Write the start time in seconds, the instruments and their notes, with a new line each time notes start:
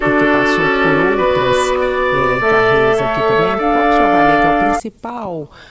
0.00 bassoon D4, clarinet F#4, oboe A4, flute D5
0.59 bassoon C#4
1.17 bassoon B3, oboe B4
1.81 oboe D5
2.40 bassoon A3, clarinet A4, flute E5
2.96 oboe C#5
3.58 bassoon D4, oboe D5, flute F5